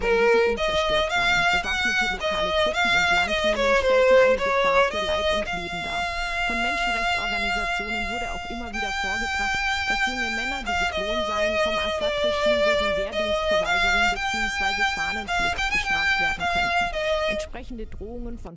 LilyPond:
\new Staff \with { instrumentName = "violin" } { \time 4/4 \tempo 4 = 110 ais'4 dis''4 f''4 fis''4 | dis''4 f''4 dis''8 cis''8 c''4 | cis''4 dis''4 f''2~ | f''1 |
g''2.~ g''8 f''8 | dis''2 d''2 | dis''4 f''4 g''2 | f''8 g''16 gis''16 g''4 f''4 dis''4 | }